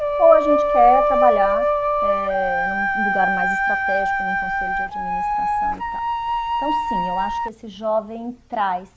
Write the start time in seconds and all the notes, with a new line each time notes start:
0.00 D5
2.28 G5
4.88 G#5
5.78 A#5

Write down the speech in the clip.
ou a gente quer trabalhar é, num lugar mais estratégico, num conselho de administração e tal. Então, sim, eu acho que esse jovem traz.